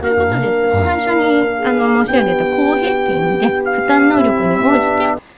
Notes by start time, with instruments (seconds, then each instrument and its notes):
0.00 tuba A#3, trombone D4, horn A#4, trumpet F5
1.58 horn G#4
2.07 tuba B3, horn G4, trumpet G5
3.64 trumpet F5
4.13 tuba C4, trombone E4, trumpet E5
4.66 tuba B3, trombone D4